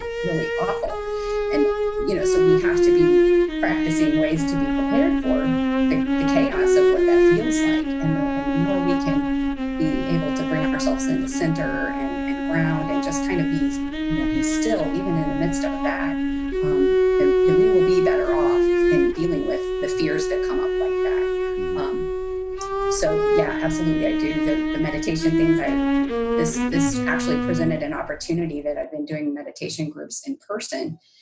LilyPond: \new Staff \with { instrumentName = "viola" } { \time 4/4 \tempo 4 = 69 ais'4 gis'4. fis'8 f'4 | dis'4 cis'4 c'4 cis'8 fis'8 | f'8 dis'8 cis'2 c'4~ | c'4 cis'2. |
dis'4 cis'2 fis'4~ | fis'4 f'4 fis'2~ | fis'2 g'8 gis'8 dis'4~ | dis'4 e'8 cis'8 ais8 b16 cis'16 b4 | }